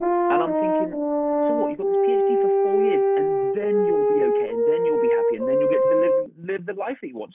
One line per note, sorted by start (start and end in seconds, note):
0.00 0.45 F4
0.45 0.90 D#4
0.91 1.79 D4
1.79 3.58 G4
3.58 4.47 G#4
4.48 5.37 A#4
5.39 6.26 C5